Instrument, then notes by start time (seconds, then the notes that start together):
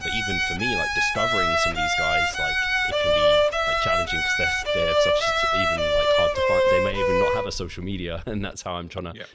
violin
0.00 F#5
0.59 G#5
1.15 E5
1.75 F5
2.34 F#5
2.91 D5
3.52 E5
4.06 F#5
4.65 D5
5.20 E5
5.77 D5
6.34 C5
6.94 B4